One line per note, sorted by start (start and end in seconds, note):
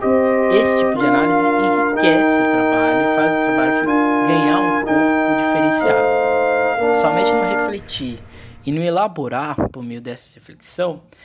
0.00 0.98 C4
0.00 0.95 G4
0.00 0.94 C5
0.00 0.97 D#5
0.94 1.94 D4
0.94 1.92 F4
0.94 5.78 A#4
0.94 1.96 F5
1.94 3.84 D#4
1.94 3.85 D#4
1.94 3.87 G5
3.84 4.81 D4
3.84 4.82 F4
3.84 4.84 G#5
4.84 6.78 D#4
4.84 5.81 D#4
4.84 5.80 G5
5.80 6.78 A3
5.80 6.77 C5
5.80 7.73 F5
6.77 7.74 A#3
6.77 7.75 D4
6.77 7.74 A#4